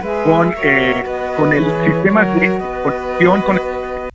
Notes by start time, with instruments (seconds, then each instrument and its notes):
0.00 cello G#3, saxophone G#4, violin B4, flute E5
0.53 cello A#3, saxophone F#4, violin C#5
1.04 cello B3, violin B4, flute D#5
1.55 cello E3, saxophone G#4, flute C#5
2.09 cello F#3, saxophone F#4, violin A#4
2.58 cello B3, violin B4, flute D#5